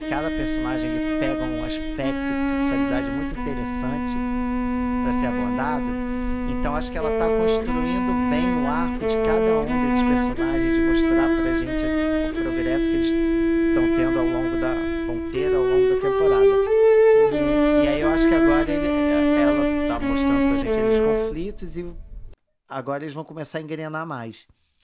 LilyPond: \new Staff \with { instrumentName = "viola" } { \time 4/4 \tempo 4 = 90 dis'2. cis'4~ | cis'4 b2.~ | b2~ b8 a4 b8~ | b4. a4 b4 e'8~ |
e'4. dis'4 e'4.~ | e'2. fis'4 | g'4 a'4 d'4 e'4 | d'2 cis'4 a4 | }